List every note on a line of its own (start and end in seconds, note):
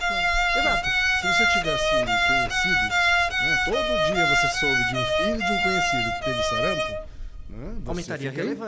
0.00 0.83 F5
0.83 1.22 F#5
1.22 1.63 F5
1.64 2.05 D#5
2.06 2.48 F5
2.49 2.89 F#5
2.89 3.30 F5
3.30 3.71 F#5
3.72 4.14 D#5
4.14 4.53 F5
4.53 4.93 F#5
4.93 5.35 D#5
5.39 6.21 F5
6.21 7.04 D#5